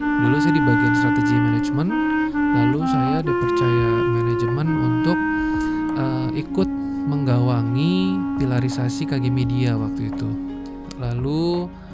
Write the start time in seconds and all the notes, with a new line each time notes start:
0.00 D4
1.86 D#4
2.30 D4
2.76 C4
3.23 F4
4.61 D#4
6.45 C#4